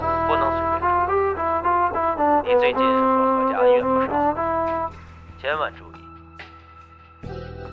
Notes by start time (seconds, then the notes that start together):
0.00 E4
0.81 F4
1.08 G4
1.36 E4
1.63 F4
1.94 E4
2.17 D4
2.44 B3
2.74 C4
3.56 B3
3.81 C4
4.09 D4
4.35 E4